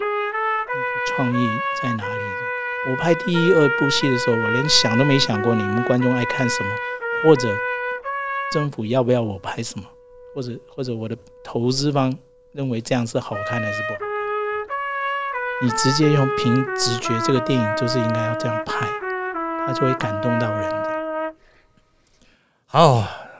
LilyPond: \new Staff \with { instrumentName = "trumpet" } { \time 4/4 \tempo 4 = 90 gis'8 a'8 b'4 cis''4 b'4~ | b'4 ais'4 b'8 ais'8 b'4 | fis'4 b'4. ais'8 b'4 | cis''4 b'2.~ |
b'1 | dis''4 gis'4 cis''4 b'8 a'8 | gis'4 fis'8 e'8 dis'2 | gis'8 fis'8 e'4 dis'2 | }